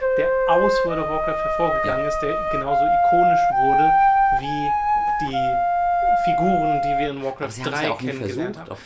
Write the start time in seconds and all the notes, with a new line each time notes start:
0.00 C5
0.87 D#5
2.65 F5
3.51 G5
4.41 G#5
5.32 F5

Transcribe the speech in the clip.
der aus World of Warcraft hervorgegangen ja. ist, der genauso ikonisch wurde wie die Figuren, die wir in Warcraft 3 ja kennengelernt haben.